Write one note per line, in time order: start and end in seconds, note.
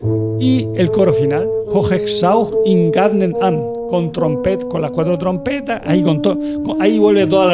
0.02 0.83 A2
0.83 1.65 A3
1.65 2.48 G#3
2.50 3.31 A3
3.31 4.15 A#3
4.16 4.98 B3
4.98 5.81 C#4
5.85 6.68 D4
6.68 7.49 D#4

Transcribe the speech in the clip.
y el coro final. Hochexauch in Garden an, con trompet, con las cuatro trompetas, ahí, con to- con- ahí vuelve toda la